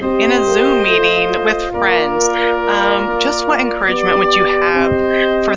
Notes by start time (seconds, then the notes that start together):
0.00 C4 G4 C5 D#5
0.46 A#3
0.86 A3 F4
1.72 A#3 A#4 D5
3.86 B3 G4 D5
4.73 C4 C5 D#5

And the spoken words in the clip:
in a Zoom meeting with friends. Um, just what encouragement would you have for